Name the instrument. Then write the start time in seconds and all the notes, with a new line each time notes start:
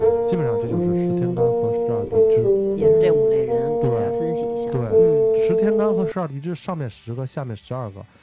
tuba
0.00 A#3
0.70 F3
1.36 A#3
2.11 A3
2.43 G3
2.80 A3
3.47 A#3
4.90 A3